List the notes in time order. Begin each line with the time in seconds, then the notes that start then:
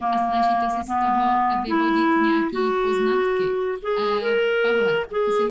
0.00 A#3
0.86 B3
1.67 E4
2.51 F#4
3.82 G#4
4.21 A#4
5.10 G#4